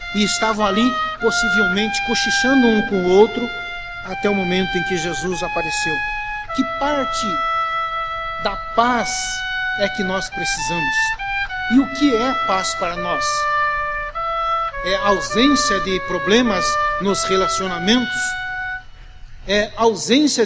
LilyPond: \new Staff \with { instrumentName = "oboe" } { \time 4/4 \tempo 4 = 102 f''4 dis''4 f''4 g''4~ | g''4 f''2 g''4~ | g''4 gis''2 e''4~ | e''2. fis''4~ |
fis''4. g''8 a''4 g''8 fis''8 | e''2 d''2 | e''4 cis''4 d''4 cis''4 | d''4 e''4 fis''2 | }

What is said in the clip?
e estavam ali, possivelmente cochichando um com o outro, até o momento em que Jesus apareceu. Que parte da paz é que nós precisamos? E o que é paz para nós? É ausência de problemas nos relacionamentos? É ausência